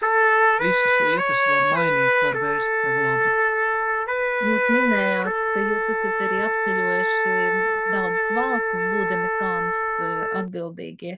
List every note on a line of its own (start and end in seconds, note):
0.02 0.59 A4
0.59 1.17 B4
1.17 1.75 C#5
1.75 2.33 B4
2.34 4.07 A4
4.07 5.23 B4
5.25 10.48 A4